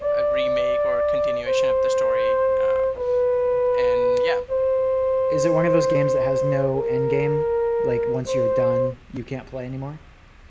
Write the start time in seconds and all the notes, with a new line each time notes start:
0.00 D5
1.45 C5
2.96 B4
4.48 C5
6.73 A#4
8.25 C5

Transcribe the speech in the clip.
a remake or a continuation of the story. Uh, and yeah, Is it one of those games that has no end game? Like once you're done, you can't play anymore?